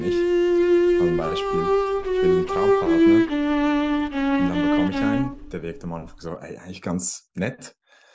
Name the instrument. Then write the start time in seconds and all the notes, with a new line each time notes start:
viola
0.00 F4
1.22 G4
2.04 F#4
2.48 G4
2.86 E4
3.28 D4
4.11 C#4
4.53 D4
4.91 C#4